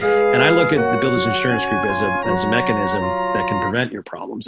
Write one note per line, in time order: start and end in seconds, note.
0.00 0.74 G#3
0.00 0.75 G#4
0.00 0.74 B4
0.00 0.75 F5
0.74 1.11 A#3
0.74 1.88 F#4
0.74 3.73 C#5
0.74 1.48 F#5
1.14 1.49 F#3
1.48 2.24 C#4
1.48 2.22 G#5
1.88 2.25 F4
2.22 3.73 F#3
2.22 3.01 F#4
2.22 3.72 A#5
3.01 3.73 F4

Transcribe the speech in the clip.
And i look at the builders insurance group as a as a mechanism that can prevent your problems.